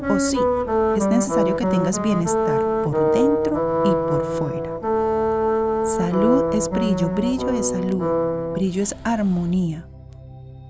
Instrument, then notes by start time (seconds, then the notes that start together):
bassoon
0.00 C#4
0.33 B3
0.66 A3
0.98 G3
1.27 E3
1.61 F#3
1.91 G#3
2.23 A3
2.91 D#3
3.53 E3
4.81 A3
6.10 E3
6.70 F#3
7.35 B2
7.98 E3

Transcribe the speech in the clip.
o sí, es necesario que tengas bienestar por dentro y por fuera. Salud es brillo, brillo es salud, brillo es armonía.